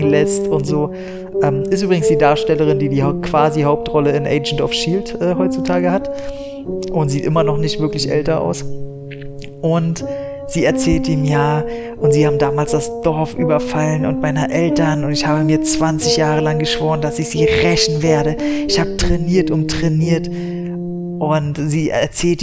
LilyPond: \new Staff \with { instrumentName = "tuba" } { \time 4/4 \tempo 4 = 90 g4 fis4 g4 a4 | g8 f8 ais2. | c'4 cis'4 fis4 gis4 | cis2. cis'4 |
c'4 ais4 a4 ais4 | b4 c'4 d'4 dis'4 | ais2 a4 ais8 d'8 | g8 f8 dis4 f2 | }